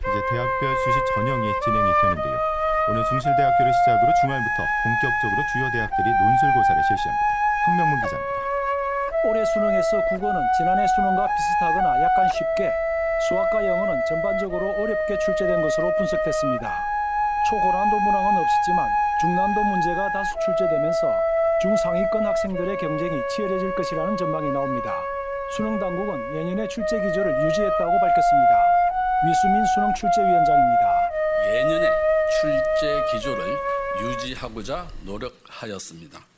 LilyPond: \new Staff \with { instrumentName = "flute" } { \time 4/4 \tempo 4 = 56 c''4. d''8 dis''4 f''4 | gis''4. g''4 gis''4 cis''8~ | cis''8 e''4 fis''4 gis''8 fis''8 e''8~ | e''4. dis''2 gis''8~ |
gis''2. e''4~ | e''4 cis''2.~ | cis''4 dis''4 f''4 fis''4 | f''4 dis''2 cis''4 | }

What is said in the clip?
이제 대학별 수시 전형이 진행이 되는데요. 오늘 숭실대학교를 시작으로 주말부터 본격적으로 주요 대학들이 논술고사를 실시합니다. 황명문 기자입니다. 올해 수능에서 국어는 지난해 수능과 비슷하거나 약간 쉽게 수학과 영어는 전반적으로 어렵게 출제된 것으로 분석됐습니다. 초고난도 문항은 없었지만 중난도 문제가 다수 출제되면서 중상위권 학생들의 경쟁이 치열해질 것이라는 전망이 나옵니다. 수능 당국은 예년의 출제 기조를 유지했다고 밝혔습니다. 위수민 수능 출제위원장입니다. 예년의 출제 기조를 유지하고자 노력하였습니다.